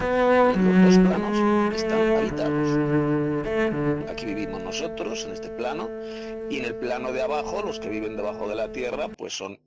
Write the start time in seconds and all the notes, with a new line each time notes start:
0.00 B3
0.54 F#3
1.15 G#3
1.71 A3
2.30 D3
3.44 A3
3.72 D3
4.00 A3